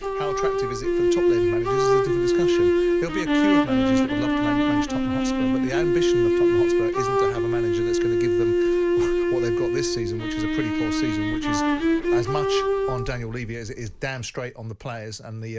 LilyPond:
\new Staff \with { instrumentName = "viola" } { \time 4/4 \tempo 4 = 147 g'2 f'2 | g'4 f'2~ f'8 dis'8 | d'4 c'4 d'2 | c'2 f'2~ |
f'4 g'4 f'2~ | f'1~ | f'4 dis'2. | d'4 e'8 f'8 g'2 | }